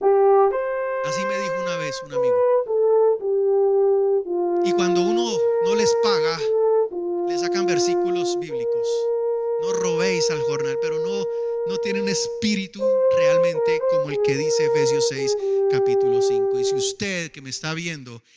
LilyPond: \new Staff \with { instrumentName = "horn" } { \time 4/4 \tempo 4 = 113 g'4 c''2. | b'4 a'4 g'2 | f'2 ais'2 | a'4 f'2. |
ais'1~ | ais'1 | c''4. ais'8 c''8 gis'8 ais'4~ | ais'8 gis'8 g'2. | }